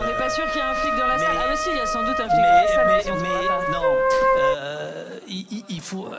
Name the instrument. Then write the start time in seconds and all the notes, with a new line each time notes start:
flute
0.00 D#5
2.27 F5
2.62 D#5
3.04 C#5
3.81 C5